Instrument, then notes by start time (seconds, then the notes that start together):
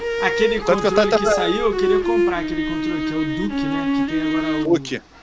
viola
0.00 A#4
0.60 G#4
1.72 F#4
2.03 F4
2.35 D#4
3.49 C#4
4.07 D#4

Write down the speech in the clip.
Aquele Tanto que eu controle que, tava- saiu, eu queria comprar aquele controle, que é o Duke, né? Que tem agora o. Duke.